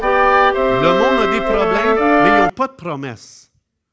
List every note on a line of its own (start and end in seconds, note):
0.00 0.53 B3
0.00 1.46 G4
0.00 0.53 D5
0.00 0.53 G5
0.53 1.58 C4
0.53 1.58 C5
0.53 1.98 E5
1.46 2.49 A4
1.58 1.97 A3
1.58 1.95 C#5
1.95 2.49 D4
1.95 2.48 D5
1.95 2.49 F5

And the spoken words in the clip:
Le monde a des problèmes, mais ils n'ont pas de promesse.